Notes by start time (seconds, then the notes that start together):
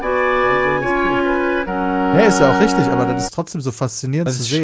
0.00 B3 F#4 D5 G#5
0.80 C#4 F4 C#5
1.24 B4
1.65 F#3 C#4 A#4 F#5